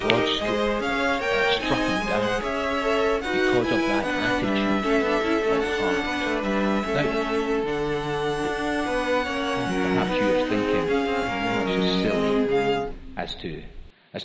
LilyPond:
<<
  \new Staff \with { instrumentName = "violin" } { \time 4/4 \tempo 4 = 149 dis''2 f''4 g''4 | gis''4. fis''8 e''2 | fis''4 gis''4 fis''4 e''4~ | e''2 fis''2 |
e''2. fis''4~ | fis''1~ | fis''2. f''4~ | f''4 dis''2 f''4 | }
  \new Staff \with { instrumentName = "violin" } { \time 4/4 ais'4 c''4 cis''2 | dis''4 c''4 cis''2 | b'1 | a'2. b'4~ |
b'4 a'2.~ | a'2 b'4 cis''4 | ais'4 b'4 gis'2 | ais'2 gis'2 | }
  \new Staff \with { instrumentName = "viola" } { \time 4/4 g'4 gis'2 ais'4 | dis'4 gis'2 a'4 | fis'4 e'4 d'2 | cis'8 d'8 e'8 cis'8 d'2~ |
d'4 cis'2 d'4~ | d'2. cis'4~ | cis'4 dis'2 cis'4~ | cis'2 c'4 gis4 | }
  \new Staff \with { instrumentName = "cello" } { \time 4/4 dis'4 gis4 cis'4 ais4 | c'4 gis4 cis'2 | dis'4 e'4 b4 g4 | a8 b8 cis'8 a8 d'8 cis'8 b8 a8 |
g4 a2 d4~ | d4 d'4 b4 ais4 | fis4 b4 c'4 cis'8 c'8 | ais8 gis8 fis4 gis4 cis4 | }
>>